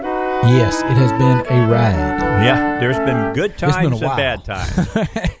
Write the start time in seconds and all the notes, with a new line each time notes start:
0.00 D#4 F#4 B4 F#5
0.49 E4 G#5
0.69 D#4
0.95 C#4 A4 A5
1.19 B3 B4
1.43 A3 A4 C#5 E5
1.68 G3 B4
1.91 F#3 D4 A4 F#5
2.18 E3
2.41 D3
2.87 A3 C#4 E5
3.11 G4